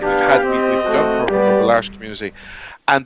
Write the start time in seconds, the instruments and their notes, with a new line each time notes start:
0.00 cello B3, trombone D4, trumpet G4, clarinet F5
0.42 trombone C4, cello C4, clarinet D#5
0.84 trombone A3, trumpet F#4
1.27 cello G3, trombone B3, trumpet G4, clarinet D5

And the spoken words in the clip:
we've had we, we've done programs on the L'Arche community, and